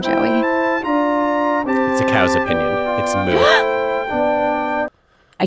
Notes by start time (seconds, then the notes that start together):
0.00 E4 C5 G5
0.42 A5
0.83 D4 F4 D5 A#5
1.64 C4 G4 C5 A5
2.46 B3 D5 G5
2.85 F4
3.25 A3 E4 C5
4.08 B3 D4 D5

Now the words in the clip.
Joey. It's a cow's opinion. It's moo. I